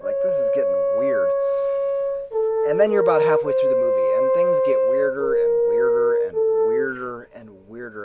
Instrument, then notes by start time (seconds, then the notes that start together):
horn
0.00 C#5
2.31 A4
2.88 A#4
3.44 C5
5.19 A#4
6.33 A4